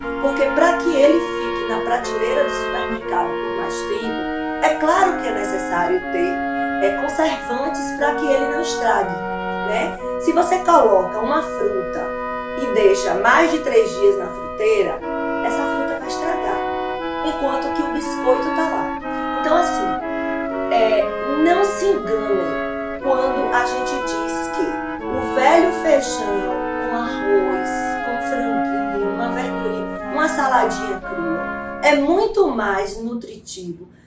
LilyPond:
<<
  \new Staff \with { instrumentName = "flute" } { \time 4/4 \tempo 4 = 60 ais'4 cis''4 dis''4 cis''4 | fis''2 f''4 gis''4 | fis''2 dis''2~ | dis''2. e''4 |
fis''4 gis''4 a''4 gis''8 fis''8 | e''4 dis''4 e''4 fis''4 | gis''4 fis''2 gis''8 fis''8 | f''4 dis''2 cis''4 | }
  \new Staff \with { instrumentName = "oboe" } { \time 4/4 f'4 ais'4 c''4 ais'4~ | ais'4 gis'2. | fis'4 ais'4 b'2~ | b'2. ais'4 |
b'2 cis''4 dis''4 | gis'8 ais'8 c''4 cis''4 b'4~ | b'4 cis''4 b'8 a'8 gis'4~ | gis'4 ais'4 gis'8 fis'8 f'4 | }
  \new Staff \with { instrumentName = "clarinet" } { \time 4/4 cis'4 f'4 fis'4 f'4 | dis'2 cis'2~ | cis'4 fis'2.~ | fis'2. e'4 |
fis'4 e'2 dis'4 | e'8 fis'8 gis'2 fis'4 | e'8 dis'8 e'4 dis'2 | cis'2 c'4 gis4 | }
  \new Staff \with { instrumentName = "bassoon" } { \time 4/4 ais2 a4 ais4 | dis'4 c'4 cis'2 | ais4 fis4 b2~ | b2. cis'4 |
dis'4 e'4 cis'4 c'4 | cis'4 gis4 cis'4 dis'4 | e'4 a4 b4 c'4 | cis'4 fis4 gis4 cis4 | }
>>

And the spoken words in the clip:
Porque para que ele fique na prateleira do supermercado por mais tempo, é claro que é necessário ter é, conservantes para que ele não estrague, né? Se você coloca uma fruta e deixa mais de três dias na fruteira, essa fruta vai estragar, enquanto que o biscoito está lá. Então, assim, é, não se enganem quando a gente diz que o velho feijão com arroz, com franguinho, uma verdurinha, uma saladinha crua é muito mais nutritivo,